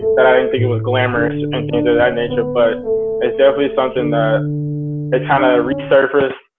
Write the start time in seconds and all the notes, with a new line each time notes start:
0.00 A3
0.56 A2
1.13 D3
1.70 D4
1.99 C#4
2.28 B3
2.83 A3
3.96 D3
5.36 D4
5.68 C#4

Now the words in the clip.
that I didn't think it was glamorous and things of that nature. But it's definitely something that it kind of resurfaced